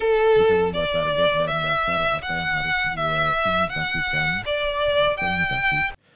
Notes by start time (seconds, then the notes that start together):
0.00 A4
0.73 D5
1.47 E5
2.22 F#5
2.96 E5
3.69 F#5
4.45 D5
5.16 G5